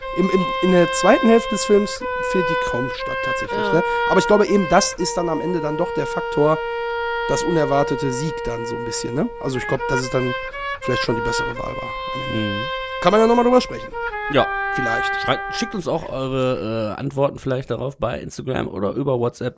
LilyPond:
\new Staff \with { instrumentName = "oboe" } { \time 4/4 \tempo 4 = 121 c''1 | b'2 c''4 ais'4~ | ais'4 c''4 ais'2~ | ais'1~ |
ais'2.~ ais'16 gis'8 ais'16~ | ais'16 c''4 cis''8 c''8 ais'4 c''8.~ | c''1 | ais'8 gis'8 g'2. | }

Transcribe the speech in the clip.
Im, im, in der zweiten Hälfte des Films findet die kaum statt tatsächlich. Ja. Ne? Aber ich glaube eben, das ist dann am Ende dann doch der Faktor, das unerwartete Sieg dann so ein bisschen. Ne? Also ich glaube, dass es dann vielleicht schon die bessere Wahl war. Am Ende. Mhm. Kann man ja nochmal drüber sprechen. Ja, Vielleicht. Schreibt, schickt uns auch eure äh, Antworten vielleicht darauf bei Instagram oder über WhatsApp.